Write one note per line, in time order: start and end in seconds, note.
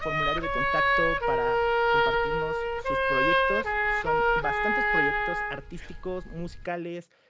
0.00 0.40 D#5
0.41 1.21 C#5
1.21 2.82 A#4
2.84 3.64 C5
3.64 4.04 G#4
4.04 4.42 A#4
4.42 5.63 G#4